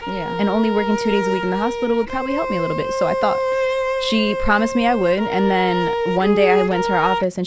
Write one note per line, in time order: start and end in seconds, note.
0.00 2.07 A#4
2.08 5.17 C5
5.17 6.20 A#4
6.21 6.71 G#4
6.71 7.23 A#4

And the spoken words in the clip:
Yeah. And only working two days a week in the hospital would probably help me a little bit. So I thought she promised me I would, and then one day I went to her office and